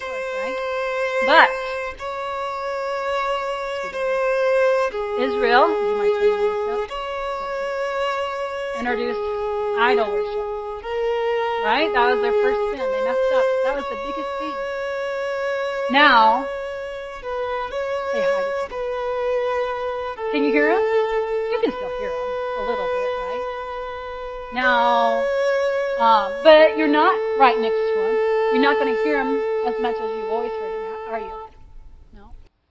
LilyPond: \new Staff \with { instrumentName = "violin" } { \time 4/4 \tempo 4 = 61 c''2 cis''2 | c''4 gis'2 cis''4~ | cis''4 gis'2 ais'4 | gis'4 c''4 cis''2~ |
cis''4. b'8 cis''4 b'4~ | b'8 a'4. b'2~ | b'4 cis''2 a'4~ | a'1 | }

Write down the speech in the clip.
forth, right? But, scoot over. Israel, do you mind standing on this step? Is that true? Introduced idol worship. Right? That was their first sin. They messed up. That was the biggest thing. Now, say hi to Ty. Can you hear him? You can still hear him a little bit, right? Now, um, but you're not right next to him. You're not going to hear him as much as you've always heard him, are you? No?